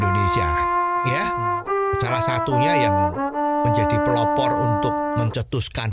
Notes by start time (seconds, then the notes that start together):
0.00 F4
1.66 G4
2.08 E4
2.49 D4
3.15 C#4
3.32 D4